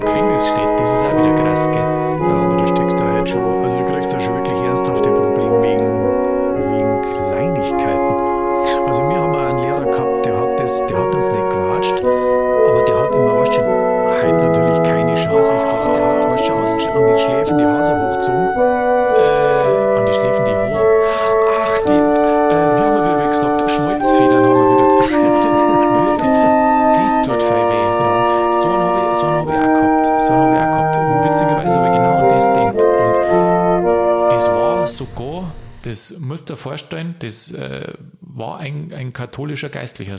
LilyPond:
<<
  \new Staff \with { instrumentName = "flute" } { \time 4/4 \tempo 4 = 55 b'2. ais'4~ | ais'2 gis'2~ | gis'4 cis''2 dis''4 | e''1 |
fis''2 e''2 | fis''2 g''8 a''8 ais''4 | a''4 ais''2 g''4~ | g''4 f''4 dis''4 d''4 | }
  \new Staff \with { instrumentName = "saxophone" } { \time 4/4 gis'4 fis'4 gis'4 fis'4~ | fis'2. f'4~ | f'4 fis'4 ais'4 b'4~ | b'8 a'8 gis'4 a'2~ |
a'4 d''2 cis''4 | d''2 c''4 d''4 | dis''4 d''2 ais'4~ | ais'4 a'8 ais'8 c''8 a'8 ais'4 | }
  \new Staff \with { instrumentName = "horn" } { \time 4/4 dis'2 cis'2~ | cis'1~ | cis'2 fis'2 | b2 cis'8 d'8 e'8 cis'8 |
d'8 fis'8 b'2 a'4~ | a'2 g'4 f'4 | dis'4 f'2 dis'4~ | dis'8 d'8 c'4 f'2 | }
  \new Staff \with { instrumentName = "tuba" } { \time 4/4 gis4 dis4 f4 fis4~ | fis8 gis8 ais8 b8 cis'2~ | cis'4 ais4 fis4 b8 a8 | gis8 fis8 e4 a8 b8 cis'8 a8 |
d'8 cis'8 b8 a8 g4 a4 | d'2 dis'4 d'4 | c'4 ais2 dis'4 | dis4 f8 g8 a8 f8 ais4 | }
>>